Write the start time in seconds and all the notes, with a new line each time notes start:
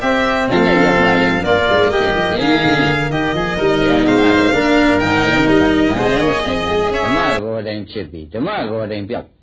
0.00 C4 G4 E5
0.49 F3 A4 F5
1.41 A#3 F4 D5
1.69 G#3
1.89 G3 G4 D#5
2.15 F3
2.37 D#3 G#4 F5
2.64 D3
3.09 D#3 G4 D#5
3.33 F3 G#4
3.57 G3 D#4 A#4
4.05 G#3 C5 F5
4.52 A#3 D4 A#4
4.99 D#3 D#4 G5
5.48 G3 D#5
5.97 G#3 G#4 C5
6.19 A#3 C#5
6.42 C4 D#5
6.67 G#3
6.90 C#4 C#5 E5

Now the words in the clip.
ဘယ်နဲ့ကြောင့်ပါလဲမလို့ဆိုလို့ရှိရင်ဖြင့်ဒကာဓမ္မတို့ငါလည်းမပိုင်ငါလည်းမဆိုင်တာနဲ့ဓမ္မသဘောတိုင်းဖြစ်ပြီးဓမ္မသဘောတိုင်းပြောက်